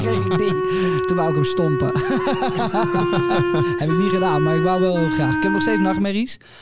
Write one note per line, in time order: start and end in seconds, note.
0.00 2.72 F#4
2.72 3.81 F4
3.86 4.92 F#4
4.92 6.01 D#4